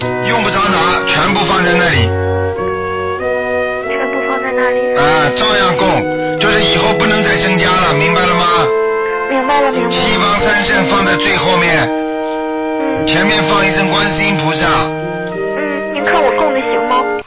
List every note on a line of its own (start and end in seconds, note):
0.00 0.62 B2
0.00 0.63 D#4
0.00 1.28 F#4
0.00 0.62 B4
0.62 1.26 F#3
0.62 1.60 C#4
0.62 1.26 A#4
1.26 1.91 C#3
1.26 1.91 F4
1.26 1.90 G#4
1.60 1.91 B3
1.91 2.55 F#2
1.91 3.19 A#3
1.91 2.55 C#4
1.91 2.55 F#4
2.55 3.18 F#3
2.55 6.37 F#4
2.55 3.19 C#5
3.18 3.82 B3
3.18 3.85 B3
3.18 3.82 D#5
3.82 4.46 A#3
3.82 4.47 C#4
3.82 4.46 E5
4.46 5.74 B3
4.46 7.81 B3
4.46 5.74 D#5
5.76 6.38 D#3
5.76 6.38 F#5
6.37 7.82 E3
6.37 7.80 G#4
6.37 8.46 E5
7.80 8.46 G#3
7.80 9.08 E4
7.80 8.43 B4
8.46 9.72 A3
8.46 10.37 A4
8.46 9.72 C5
9.08 9.72 F4
9.72 10.36 F3
9.72 10.36 C4
9.72 11.64 F5
10.36 10.68 A#3
10.36 10.68 D4
10.36 15.97 A#4
10.68 11.00 C4
10.68 11.01 D#4
11.01 11.33 D4
11.01 11.30 F4
11.30 11.65 A#3
11.30 11.62 D4
11.62 16.57 D#4
11.62 12.93 D#4
11.62 15.31 G5
12.96 15.00 D#3
15.00 15.32 F3
15.31 15.97 G3
15.31 15.95 D#5
15.97 16.59 G#3
15.97 16.58 C5
15.97 17.22 F5
16.58 17.22 A#3
16.58 17.22 D4
16.58 16.90 A#4
16.91 17.22 G#4